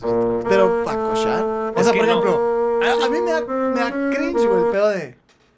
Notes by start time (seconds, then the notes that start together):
0.02 A#2
0.44 A#3
0.86 A3
1.74 A#3
3.46 C4
3.88 C#4
4.33 A#3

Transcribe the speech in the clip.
Yo sí trato de- Pero para cochar. O Es sea, por no. ejemplo, a, a mí me da, me da cringe, güey, el pedo de.